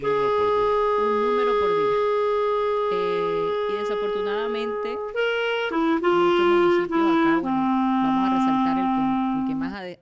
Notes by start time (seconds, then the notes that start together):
0.02 G#4
5.14 A#4
5.71 E4
6.01 F4
6.88 E4
7.42 C4